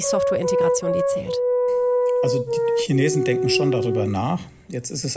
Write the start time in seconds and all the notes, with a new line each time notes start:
0.00 C#5
0.40 B4
0.80 C#5
1.25 B4
2.46 A#4
2.90 F#4